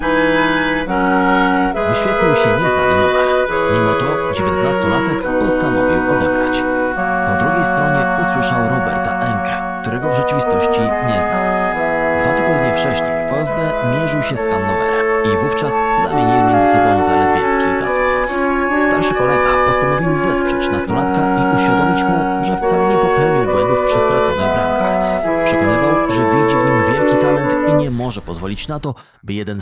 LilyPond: <<
  \new Staff \with { instrumentName = "flute" } { \time 4/4 \tempo 4 = 69 gis''4 fis''4 e''4 dis''4 | cis''2 b'2 | cis''2.~ cis''8 dis''8~ | dis''4. e''2~ e''8~ |
e''8 cis''4. a''8 fis''8 f''8 fis''8 | gis''1 | fis''2. d''4 | e''4. d''8 cis''4 b'8 cis''16 d''16 | }
  \new Staff \with { instrumentName = "oboe" } { \time 4/4 b'4 ais'4 b'2~ | b'4 ais'4 fis'2~ | fis'1~ | fis'8 gis'2. b'8~ |
b'8 a'4. cis''8 a'8 gis'8 a'8~ | a'8 d''8 cis''4 d''4 cis''8 b'8 | ais'2 cis''4 b'4~ | b'4 gis'4 a'2 | }
  \new Staff \with { instrumentName = "clarinet" } { \time 4/4 dis'4 cis'4 gis'4 fis'4 | gis'4 fis'8 e'8 dis'2 | ais2.~ ais8 b8~ | b2.~ b8 e'8~ |
e'2~ e'8 fis'4.~ | fis'4 f'8 fis'4. f'4 | cis'2 fis'2 | b4 e'2 fis'8 d'8 | }
  \new Staff \with { instrumentName = "bassoon" } { \time 4/4 e4 fis4 gis8 ais8 b4 | e4 fis4 b,2 | fis2.~ fis8 b8 | ais8 gis8 fis8 e2 gis8~ |
gis8 a2 d'4. | cis'8 b8 cis'8 d'8 b4 cis'4 | fis2 ais4 b8 a8 | gis8 fis8 e4 a8 b8 d'8 b8 | }
>>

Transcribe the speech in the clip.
Wyświetlił się nieznany numer. Mimo to dziewiętnastolatek postanowił odebrać. Po drugiej stronie usłyszał Roberta Enke, którego w rzeczywistości nie znał. Dwa tygodnie wcześniej VfB mierzył się z Hannoverem i wówczas zamienili między sobą zaledwie kilka słów. Starszy kolega postanowił wesprzeć nastolatka i uświadomić mu, że wcale nie popełnił błędów przy straconych bramkach. Przekonywał, że widzi w nim wielki talent i nie może pozwolić na to, by jeden